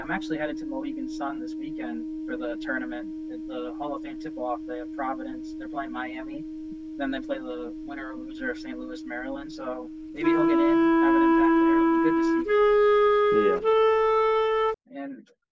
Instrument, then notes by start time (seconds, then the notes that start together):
clarinet
0.00 D#4
10.20 E4
12.45 G#4
13.62 A4